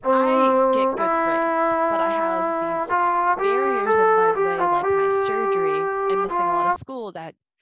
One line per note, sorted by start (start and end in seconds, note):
0.03 0.97 C4
0.97 2.89 E4
2.89 3.37 F4
3.38 3.86 G4
3.86 4.34 A4
4.35 4.59 G4
4.59 4.83 F4
4.83 6.28 G4
6.29 6.76 F4